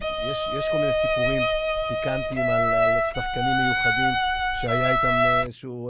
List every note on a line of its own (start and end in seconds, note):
0.01 2.35 D#5
2.36 3.13 E5
3.14 4.68 F#5
4.68 5.45 E5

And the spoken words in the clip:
יש, יש כל מיני סיפורים פיקנטיים על, על שחקנים מיוחדים, שהיה איתם איזשהו...